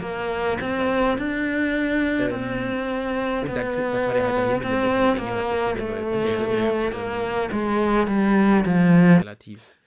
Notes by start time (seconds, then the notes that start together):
0.00 A#3
0.60 C4
1.17 D4
2.30 C4
3.46 B3
4.62 C4
5.17 A#3
5.78 A3
6.91 A#3
7.52 G#3
8.07 G3
8.65 F3